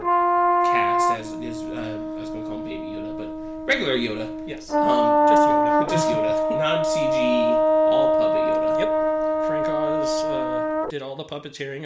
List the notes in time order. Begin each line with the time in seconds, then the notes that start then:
0.00 F4
1.17 D#4
4.68 D4
5.88 D#4